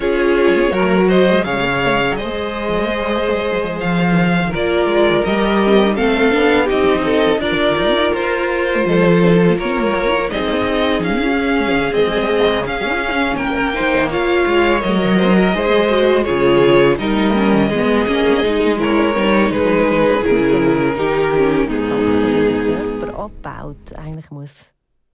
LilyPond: <<
  \new Staff \with { instrumentName = "violin" } { \time 4/4 \tempo 4 = 83 cis''4. dis''8 f''4 dis''4~ | dis''4~ dis''16 f''4 d''4 dis''8.~ | dis''16 f''4 dis''4 d''4 c''8.~ | c''4~ c''16 cis''4 dis''4 f''8.~ |
f''8 dis''4 f''4 g''4 f''8~ | f''8 dis''2 cis''4 dis''8~ | dis''2 cis''4 b'4 | ais'2 gis'2 | }
  \new Staff \with { instrumentName = "violin" } { \time 4/4 gis'4 ais'8 c''8 cis''4 c''4~ | c''2~ c''16 ais'4.~ ais'16~ | ais'16 a'4 g'8 a'8 ais'4.~ ais'16~ | ais'16 a'4 ais'4 gis'4.~ gis'16~ |
gis'2~ gis'8 ais'8 c''8 cis''8~ | cis''4 c''16 ais'16 c''4 gis'4 ais'8~ | ais'8 gis'4. ais'4 gis'4~ | gis'4 g'4 dis'2 | }
  \new Staff \with { instrumentName = "viola" } { \time 4/4 f'4 fis'4 gis'2~ | gis'2~ gis'16 f'4 g'8.~ | g'16 c'8 d'8 dis'4 f'4.~ f'16~ | f'2~ f'16 dis'4~ dis'16 cis'8~ |
cis'8 gis4 cis'4. dis'8 f'8~ | f'8 ais'4 gis'8 fis'8 f'4 dis'8 | cis'8 b8 cis'8 dis'8 e'8 dis'4. | e'4 dis'8 cis'8 b2 | }
  \new Staff \with { instrumentName = "cello" } { \time 4/4 cis'4 fis4 cis4 gis4~ | gis4~ gis16 f4 ais8 gis8 g8.~ | g16 a8 b8 c'4 d'8 dis'8 f'8.~ | f'16 f4 ais4 c'4 cis'8.~ |
cis'8 c'4 cis'4 ais4. | gis8 fis4 gis4 cis4 g8~ | g8 gis8 ais8 gis4 g8 gis4 | cis4 dis4 gis,2 | }
>>